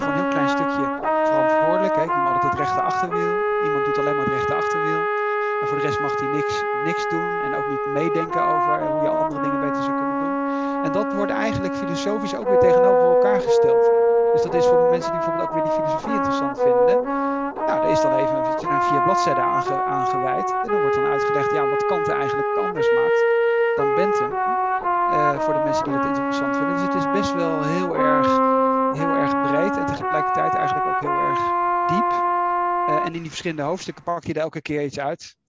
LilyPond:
\new Staff \with { instrumentName = "trombone" } { \time 4/4 \tempo 4 = 58 cis'4 dis'4 f'8 fis'8 gis'4~ | gis'1 | f'8 dis'8 cis'2. | b4 ais4 b8 e'8 dis'8 cis'8 |
b8 cis'8 dis'4 f'4 fis'4 | gis'2 ais'4 gis'8 fis'8 | f'8 dis'8 cis'2 c'4 | cis'4 fis'4 f'2 | }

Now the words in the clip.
voor een heel klein stukje verantwoordelijk. Ik noem altijd het rechte achterwiel. Iemand doet alleen maar het rechte achterwiel. En voor de rest mag hij niks, niks doen en ook niet meedenken over hoe je andere dingen beter zou kunnen doen. En dat wordt eigenlijk filosofisch ook weer tegenover elkaar gesteld. Dus dat is voor mensen die bijvoorbeeld ook weer die filosofie interessant vinden. Nou, er is dan even, zijn vier bladzijden aange, aangeweid. En dan wordt dan uitgelegd ja, wat Kant eigenlijk anders maakt dan Bentham. Uh, voor de mensen die dat interessant vinden. Dus het is best wel heel erg, heel erg breed en tegelijkertijd eigenlijk ook heel erg diep. Uh, en in die verschillende hoofdstukken pak je er elke keer iets uit.